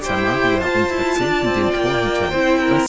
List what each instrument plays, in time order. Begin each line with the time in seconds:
0.00 cello E4, viola G4, violin C5 G5
0.59 cello F4, viola F4, violin A5
0.89 cello E4
1.18 cello D4, violin D5
1.44 cello C4
1.71 cello A#3, violin G5
2.29 cello C4, viola E4, violin C5
2.61 violin A#4